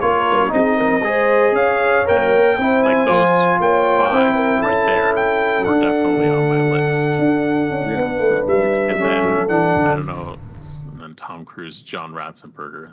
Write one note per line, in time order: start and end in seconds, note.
0.00 0.52 A#3
0.00 0.48 F4
0.00 0.53 A#4
0.00 0.51 C#5
0.48 1.02 C4
0.48 0.99 D#4
0.48 0.77 G#4
0.48 1.55 D#5
0.77 1.02 A#4
1.02 1.52 G#3
1.02 2.05 G#4
1.02 1.54 C5
1.52 2.03 C#4
1.52 2.56 C#5
1.52 2.06 F5
2.05 2.57 A#3
2.05 2.56 A#4
2.05 2.83 G5
2.57 3.08 C4
2.57 3.07 E4
2.57 3.59 C5
2.83 3.60 G#5
3.07 3.59 F3
3.07 4.10 F4
3.59 4.11 A#3
3.59 4.12 C#5
3.59 4.62 G5
4.12 4.63 C4
4.12 5.65 E4
4.12 4.35 C5
4.35 4.58 A#4
4.58 5.66 C#4
4.58 7.91 A4
4.58 5.13 A5
5.15 5.64 G5
5.64 8.98 D4
5.64 6.16 D4
5.64 8.46 F#5
6.16 7.18 D3
7.18 7.70 D4
7.70 7.96 C#4
7.95 8.19 B3
7.95 8.97 B4
8.19 8.44 A3
8.46 9.23 G3
8.46 9.48 E5
8.98 9.47 C#4
8.98 10.01 A4
9.23 9.49 F#3
9.47 9.74 E3
9.47 9.99 D4
9.47 9.99 F#5
9.75 10.01 D3